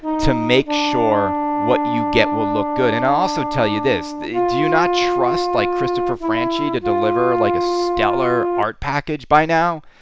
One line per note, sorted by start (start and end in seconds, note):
0.00 0.62 D#4
0.62 4.30 D4
4.30 6.15 F4
6.17 6.79 E4
6.79 8.63 F4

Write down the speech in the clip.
to make sure what you get will look good. And I'll also tell you this eh, do you not trust like Christopher Franchi to deliver like a stellar art package by now?